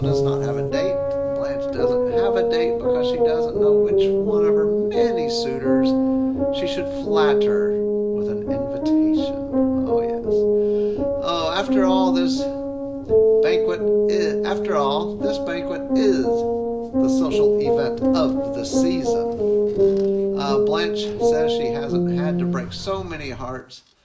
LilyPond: \new Staff \with { instrumentName = "tuba" } { \time 4/4 \tempo 4 = 85 cis4 cis'4. b8 ais4 | b8 ais8 gis8 g8 gis4 ais4 | c'4 cis'4 gis2 | cis'8 dis'8 cis'8 c'8 ais8 gis4 cis'8~ |
cis'8 c'4 cis'4 a4 gis8~ | gis4. cis'4 c'8 ais4 | c'8 gis8 ais8 c'8 cis'8 c'8 ais8 gis8 | g4 gis4 ais4 f4 | }